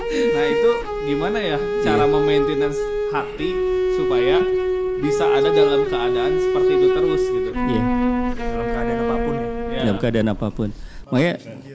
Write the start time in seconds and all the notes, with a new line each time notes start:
0.00 A#4
0.84 G#4
3.38 F#4
5.03 G#4
5.85 F#4
7.52 B3
8.37 A#3